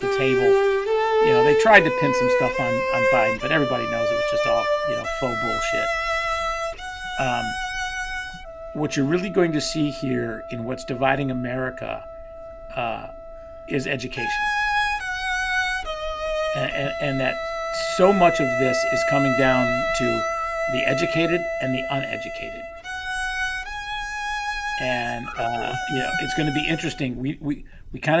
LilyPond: \new Staff \with { instrumentName = "violin" } { \time 4/4 \tempo 4 = 71 g'4 a'4 b'4 c''4 | d''2 e''2 | fis''2 e''2~ | e''1~ |
e''8. gis''4 fis''4 dis''4 e''16~ | e''1~ | e''2. fis''4 | gis''2 fis''2 | }